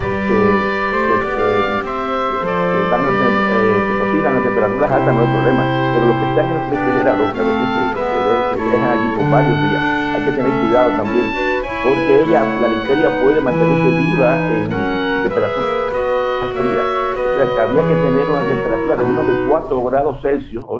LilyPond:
<<
  \new Staff \with { instrumentName = "oboe" } { \time 4/4 \tempo 4 = 98 d''2~ d''16 f''8. e''4 | d''1 | c''2. d''8 e''8 | f''4 e''4 cis''4 fis''4~ |
fis''4 e''4 a''4 gis''4 | fis''2 gis''2 | fis''4 e''4 dis''4 e''4 | dis''4 cis''2 b'4 | }
  \new Staff \with { instrumentName = "flute" } { \time 4/4 b'4. c''8 d''4 c''4~ | c''4 b'2. | g'1 | a'4 b'4 a'2~ |
a'2~ a'8 b'8 cis''8 b'8 | cis''4 b'2. | ais'4 b'2 cis''4 | b'2 ais'4 fis'4 | }
  \new Staff \with { instrumentName = "clarinet" } { \time 4/4 g'1 | a'4 g'2. | e'2. d'4 | c'4 b4 e'4 d'4~ |
d'4 cis'8 d'8 e'8 fis'8 e'4~ | e'4 dis'4 e'4 dis'4 | cis'4 gis'4 fis'2~ | fis'4 gis'4 fis'8 e'8 dis'4 | }
  \new Staff \with { instrumentName = "double bass" } { \time 4/4 g4. a8 b4 c'4 | f4 g2. | c2. b4 | a4 gis4 a4 d4 |
d'4 a8 b8 cis'8 d'8 e'4 | a4 b4 e2 | fis4 gis8 ais8 b4 ais4 | b4 e4 fis4 b,4 | }
>>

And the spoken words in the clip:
se, eh, se, dan, eh, se cocinan a temperaturas altas, no hay problema. Pero los que están en el refrigerador, que a veces se, dejan allí por varios días, hay que tener cuidado también, porque ella, la listeria puede mantenerse viva en, temperaturas frías. O sea, que había que tener una temperatura de menos de 4 grados Celsius, o